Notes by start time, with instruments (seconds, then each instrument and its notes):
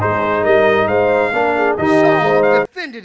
0.00 tuba G#3, trombone D#4, horn G#4, trumpet C5
0.42 tuba G3, horn A#4, trumpet D#5
0.86 tuba G#3, horn C5, trumpet F5
1.32 tuba A#3, trombone D4, horn A#4
1.56 horn G#4
1.77 tuba D#3, trombone D#4, horn G4, trumpet D#5
2.20 tuba G#3, horn C5
2.42 trumpet F5